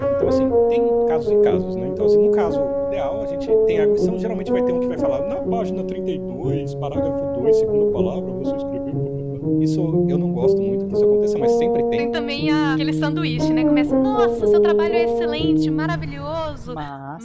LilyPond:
\new Staff \with { instrumentName = "tuba" } { \time 4/4 \tempo 4 = 121 cis'8 c'8 ais4. gis8 fis4 | gis4 cis'2 a8 gis8 | fis4 b4 cis'4 fis4~ | fis4 cis4 cis'4 a8 gis8 |
fis4 cis'4 cis4 dis4 | f4 g4 gis4 ais4~ | ais4 dis2 dis'8 d'8 | c'8 ais8 gis4 ais4 dis4 | }